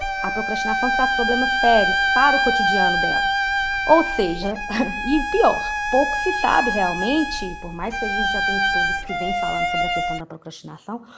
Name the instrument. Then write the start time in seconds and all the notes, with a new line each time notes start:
violin
0.00 G5
4.55 G#5
7.90 G5
9.08 F5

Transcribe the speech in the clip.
A procrastinação traz problemas sérios para o cotidiano delas. Ou seja, e pior, pouco se sabe realmente, por mais que a gente já tenha estudos que vêm falando sobre a questão da procrastinação,